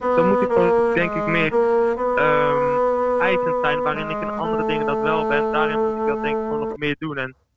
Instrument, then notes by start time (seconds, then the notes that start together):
bassoon
0.00 B3
0.49 A#3
0.98 G#3
1.50 A#3
1.96 B3
3.93 G#3
4.42 A3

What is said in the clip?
Dan moet ik gewoon, denk ik, meer ehm eisend zijn, waarin ik in andere dingen dat wel ben. Daarin moet ik dat denk ik gewoon nog meer doen en